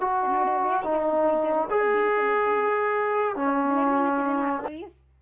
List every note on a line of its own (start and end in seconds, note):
0.00 0.83 F#4
0.83 1.68 D#4
1.70 3.35 G#4
3.35 4.62 C#4